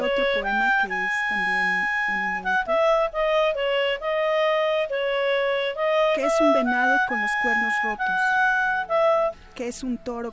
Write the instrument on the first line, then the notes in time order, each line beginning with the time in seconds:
clarinet
0.00 C#5
0.43 G5
0.88 G#5
2.43 F#5
2.65 E5
3.12 D#5
3.54 C#5
4.00 D#5
4.89 C#5
5.75 D#5
6.20 E5
6.65 F#5
7.08 G#5
7.98 F#5
8.88 E5